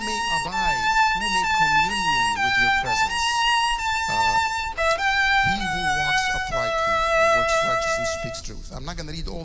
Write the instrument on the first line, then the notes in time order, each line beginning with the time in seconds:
violin
0.00 A#5
0.51 A5
1.20 A#5
1.43 A5
1.89 A#5
2.36 G5
2.85 A5
3.09 A#5
3.78 A5
4.77 E5
4.97 G5
5.60 F#5
6.51 E5